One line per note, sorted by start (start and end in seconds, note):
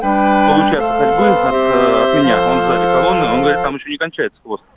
0.00 0.75 G3
0.00 0.76 D4
0.00 0.76 B4
0.00 0.74 G5
0.75 1.12 A3
0.75 1.50 A4
0.75 3.72 C5
0.75 1.51 F5
1.16 1.48 B3
1.48 2.23 C4
1.48 2.24 G4
1.48 2.22 E5
2.22 3.71 F3
2.22 3.72 A4
2.22 3.70 F5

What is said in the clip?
получаса ходьбы от, э, от меня. Он сзади колонны, он говорит, там еще не кончается хвост.